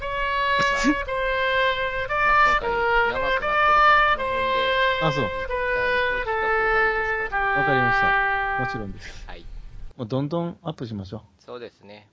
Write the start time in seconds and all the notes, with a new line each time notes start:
0.00 C#5
1.06 C5
2.08 D5
2.62 A#4
3.14 C5
3.40 D5
4.17 C5
5.49 B4
6.25 A4
7.31 G4